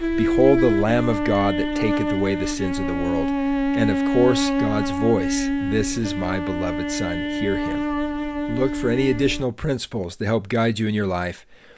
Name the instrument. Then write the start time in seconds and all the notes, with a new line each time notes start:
viola
0.00 E4
0.86 D4
2.57 C#4
6.03 D4